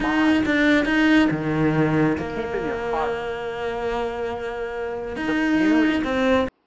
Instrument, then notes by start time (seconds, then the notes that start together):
cello
0.00 D#4
0.45 D4
0.85 D#4
1.30 D#3
2.17 A#3
5.16 D#4
6.04 C4